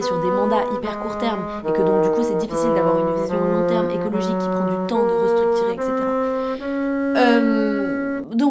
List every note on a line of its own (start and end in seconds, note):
0.00 0.81 B3
0.83 1.62 G#3
1.62 2.44 D#3
2.48 3.28 E3
3.28 4.10 F3
4.11 4.92 F#3
4.92 5.75 A#3
5.76 6.58 C4
6.58 8.23 C#4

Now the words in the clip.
sur des mandats hyper court terme et que donc du coup c'est difficile d'avoir une vision long terme écologique qui prend du temps de restructurer, etc. Euh, donc